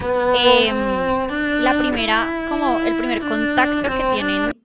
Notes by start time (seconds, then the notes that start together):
0.01 B3
0.65 C4
1.29 D4
1.96 E4
3.21 D4
3.87 C4
4.19 D4